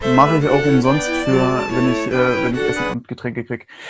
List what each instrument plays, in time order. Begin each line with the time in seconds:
0.01 cello A3, viola A4, violin C5 E5
0.21 viola G4, violin B4
0.40 cello D4, viola F#4, violin A4 F#5
0.64 cello C#4, viola E4
0.83 cello B3, viola D4, violin D5 G5
1.06 viola E4
1.25 cello F#3, viola F#4, violin A5
1.48 cello G#3
1.68 cello A3, viola E4, violin C#5
2.10 cello B3, viola D4, violin B4 G5
2.33 cello C#4, viola E4
2.53 cello D4, viola F#4, violin A4 F#5
2.74 viola G#4, violin B4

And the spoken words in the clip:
Mache ich auch umsonst für, wenn ich, äh, wenn ich Essen und Getränke kriege.